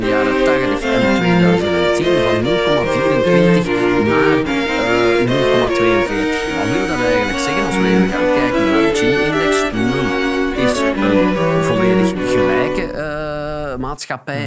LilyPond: <<
  \new Staff \with { instrumentName = "violin" } { \time 4/4 \tempo 4 = 148 c''2 f''2 | d''4 dis''4 d''4 c''4~ | c''4 ais'2 f''4~ | f''4 dis''4 cis''4 fis''4~ |
fis''1~ | fis''4 e''4 fis''4 e''4 | fis''2 d''8 cis''8 b'4 | cis''2 b'2 | }
  \new Staff \with { instrumentName = "violin" } { \time 4/4 g'2 c''4 ais'8 a'8 | ais'4 c''4 ais'2 | a'4 f'4 g'4 ais'4~ | ais'4 c''4 ais'2~ |
ais'4 b'4 cis''4 ais'4 | b'4. a'4. g'4 | fis'2. b'4~ | b'4 ais'4 fis'2 | }
  \new Staff \with { instrumentName = "viola" } { \time 4/4 dis'4. d'8 c'4 f'4~ | f'2. g'4 | f'8 dis'8 d'4 dis'4 cis'8 dis'8 | f'4 fis'4 f'4 dis'4~ |
dis'2 cis'2 | d'4 e'4 d'2 | cis'2 b8 cis'8 d'4 | g'4 fis'8 e'8 d'2 | }
  \new Staff \with { instrumentName = "cello" } { \time 4/4 c'4. ais8 a8 g8 f4 | ais4 a4 ais4 dis4 | f4 ais,4 dis4 ais8 c'8 | cis'8 ais8 a4 ais4 dis'4 |
cis'4 b4 ais4 fis4 | b4 cis'4 d'2 | ais2 b8 a8 g8 fis8 | e4 fis4 b,2 | }
>>